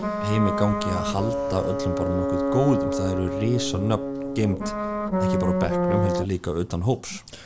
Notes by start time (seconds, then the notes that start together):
0.00 G#3
1.15 C#3
4.59 G#3
5.10 F#3
5.67 F3